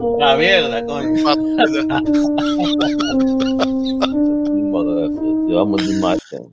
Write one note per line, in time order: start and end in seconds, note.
0.00 1.00 A#3
1.00 2.03 D#4
2.04 3.08 D4
3.10 4.11 C4
4.11 5.15 D4
5.16 6.19 D#4